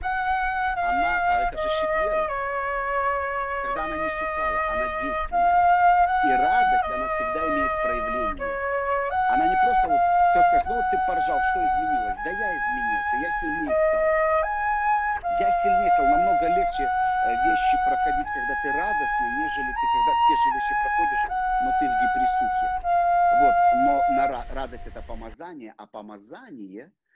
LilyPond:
\new Staff \with { instrumentName = "flute" } { \time 4/4 \tempo 4 = 79 fis''4 f''4 dis''4 cis''4~ | cis''4 dis''2 f''4 | fis''4 dis''2 cis''4 | fis''4 f''4 fis''2 |
gis''2 dis''4 gis''4 | f''2 fis''2 | gis''2 ais''4 gis''4 | fis''2 f''2 | }